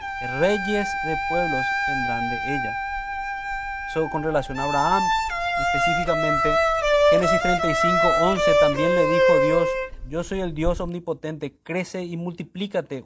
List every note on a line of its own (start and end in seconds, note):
0.00 4.55 G5
4.55 5.29 A5
5.29 6.05 F5
6.06 6.81 E5
6.81 7.19 D5
7.22 7.40 E5
7.40 7.58 F5
7.58 8.34 E5
8.36 8.74 D5
8.75 9.89 C5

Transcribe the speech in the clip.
reyes de pueblos vendrán de ella. Eso con relación a Abraham, específicamente Génesis 35, 11 también le dijo Dios, yo soy el Dios omnipotente, crece y multiplícate,